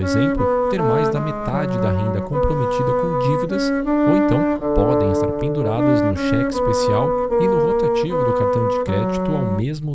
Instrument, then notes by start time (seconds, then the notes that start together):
bassoon
0.00 C#4
0.36 B3
0.76 A3
1.13 G#3
1.51 F#3
2.31 B3
3.48 C#4
3.84 D4
4.59 D3
5.76 D4
6.14 C#4
6.51 B3
7.29 A#3
8.09 B3
8.86 F#3